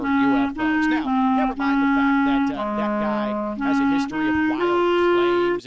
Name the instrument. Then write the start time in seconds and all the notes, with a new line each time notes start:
clarinet
0.00 C#4
0.55 D#4
1.03 C4
1.56 C#4
2.54 G#3
3.56 C#4
4.09 D#4
4.57 F4